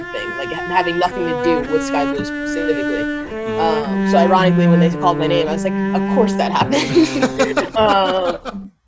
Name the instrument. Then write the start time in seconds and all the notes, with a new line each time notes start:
cello
0.00 F4
1.10 B3
1.65 C#4
2.16 D4
3.29 A3
3.85 G3
4.37 F3
4.91 D3
5.45 G3
6.54 C3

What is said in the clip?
of thing, like having nothing to do with Sky Blue specifically. Mhm. Um, so ironically, when they called my name, I was like, of course that happened. um,